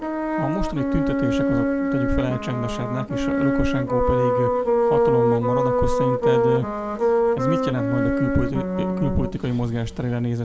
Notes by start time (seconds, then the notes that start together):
0.00 D#4
0.74 C#4
2.28 G#3
3.07 C#4
3.86 B3
4.64 A#3
5.40 B3
6.20 A#3
6.61 G#3
6.98 A#3
7.36 C4
7.73 C#4
8.53 F#3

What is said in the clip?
Ha a mostani tüntetések azok tegyük fel elcsendesednek, és Lukasenko pedig hatalomban marad, akkor szerinted ez mit jelent majd a külpolitikai mozgás terére nézve?